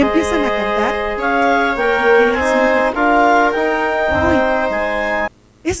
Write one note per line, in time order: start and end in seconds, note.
0.00 1.17 G#3
0.00 1.76 G#4
0.00 1.18 C5
0.00 1.18 D#5
1.17 1.75 C#4
1.17 2.34 C#5
1.17 1.76 F5
1.75 2.33 A#3
1.75 2.38 A#4
1.75 2.32 G5
2.32 2.92 C4
2.32 2.93 C5
2.32 2.91 G#5
2.39 2.95 D#4
2.94 3.54 D4
2.94 3.54 F4
2.94 4.13 A#4
2.94 3.51 F5
3.51 5.28 D#4
3.51 4.12 D#4
3.51 4.69 G5
4.12 4.69 C4
4.12 5.28 C5
4.69 5.28 G#3
4.69 5.28 G#5